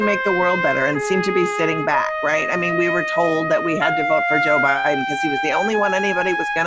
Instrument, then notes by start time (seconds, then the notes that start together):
trumpet
0.00 C5
0.94 G#4
1.90 D#5
3.81 F5
4.75 G5
5.71 G#5